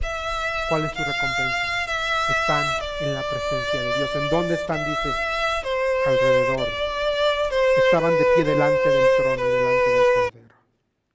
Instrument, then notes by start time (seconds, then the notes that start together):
violin
0.03 E5
0.94 F5
1.87 E5
2.80 D5
4.73 E5
5.63 C5
6.57 D5
7.50 C5
7.97 B4
8.44 C5
9.36 B4